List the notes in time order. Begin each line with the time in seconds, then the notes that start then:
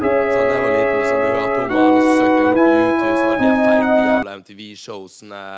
0.00 C#4 G#4 C#5 E5
1.69 D#4 F#4 B4 F#5
2.53 E4 G#5
2.98 C#5
3.38 C4 D#4 D#5
3.81 F#5